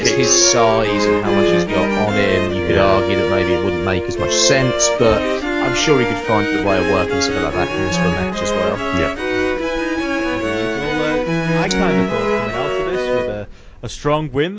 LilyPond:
<<
  \new Staff \with { instrumentName = "violin" } { \time 4/4 \tempo 4 = 144 cis''2 c''4 d''4 | dis''8 g''8 f''8 dis''8 d''2~ | d''2 c''4 d''4 | dis''4 f''2 fis''4 |
gis''4 f''8 fis''8 gis''2 | dis''4 e''4 fis''4 gis''4~ | gis''4 fis''2 gis''4 | fis''8 e''2~ e''8 dis''4 | }
  \new Staff \with { instrumentName = "violin" } { \time 4/4 gis'4 ais'4 dis'4 gis'4 | ais'4 c''4 ais'2~ | ais'2 c''4. ais'8 | a'8 g'8 f'4 ais'2 |
gis'2 cis''2 | c''4 cis''4 b'2 | cis''2 b'2 | ais'4 b'4 cis''4 b'4 | }
  \new Staff \with { instrumentName = "viola" } { \time 4/4 f'4. g'8 gis'4 f'4 | dis'8 d'8 c'8 f'2~ f'8~ | f'1 | dis'4 d'2 dis'4~ |
dis'4 cis'8 dis'8 f'8 fis'8 gis'4~ | gis'2 fis'4 e'4~ | e'2 dis'4 e'8 dis'8 | cis'4 gis'4 fis'2 | }
  \new Staff \with { instrumentName = "cello" } { \time 4/4 cis'8 c'8 ais4 gis4 g8 f8 | g4 a4 ais2~ | ais2 a4 ais4 | c'4 d'4 ais4 dis'4 |
c'4 cis'4 cis8 dis8 f8 fis8 | gis4 cis'4 dis'4 e'8 dis'8 | cis'8 b8 a4 b4 e4 | fis4 gis4 ais4 b4 | }
>>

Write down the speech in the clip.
is his size and how much he's got on him. You could Yeah. argue that maybe it wouldn't make as much sense, but I'm sure he could find a way of working something like that into a match as well. Yeah. Indeed. Well, uh, I kind of thought coming out of this with a, a strong win